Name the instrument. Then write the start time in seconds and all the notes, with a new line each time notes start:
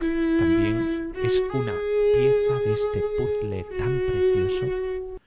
viola
0.01 E4
1.14 F#4
1.49 G#4
3.70 F#4